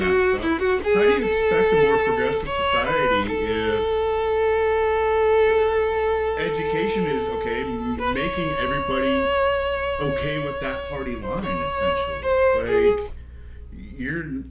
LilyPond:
\new Staff \with { instrumentName = "violin" } { \time 4/4 \tempo 4 = 147 fis'4 e'8 fis'8 gis'4 a'4~ | a'2 cis''4 b'4 | a'1~ | a'1~ |
a'2.~ a'8 b'8 | cis''1~ | cis''2.~ cis''8 c''8 | cis''2 c''4 gis'4 | }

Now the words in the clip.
that stuff. How do you expect a more progressive society if uh, education is okay making everybody okay with that party line essentially like you're